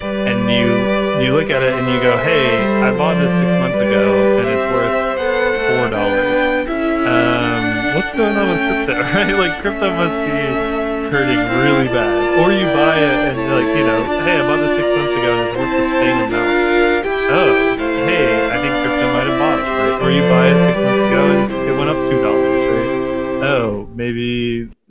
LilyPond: <<
  \new Staff \with { instrumentName = "violin" } { \time 4/4 \tempo 4 = 81 d''2 e''2 | d''2 e''4 fis''4 | g''4 e''4 fis''4 g''4 | fis''4 e''2 f''4 |
a''4 g''4 a''2 | ais''4 a''4 f''4 g''4 | f''2 e''4 d''4~ | d''4 c''2. | }
  \new Staff \with { instrumentName = "violin" } { \time 4/4 b'2 c''2~ | c''4 b'4 c''2 | b'4 a'2.~ | a'1 |
d''2 cis''4 d''4~ | d''4 c''4 ais'4 g'4 | c''4 d''4. c''4. | b'4 g'2. | }
  \new Staff \with { instrumentName = "viola" } { \time 4/4 g'2. a'4~ | a'4 g'2 a'4 | d'4 e'4 d'4 cis'4 | d'4 cis'2 d'8 e'8 |
f'4 e'8 d'8 e'4 f'4~ | f'4 e'4 f'4 e'4~ | e'4 d'4 e'8 g'8 a'4 | g'8 f'8 e'2. | }
  \new Staff \with { instrumentName = "cello" } { \time 4/4 g2 c'8 b8 a8 g8 | f4 g4 c'4 b8 a8 | b4 cis'4 d'4 a4 | d'4 a2 d'8 c'8 |
ais2 a4 d'4 | ais4 c'4 d'4 e'4 | a4 b4 c'4 f4 | g4 c2. | }
>>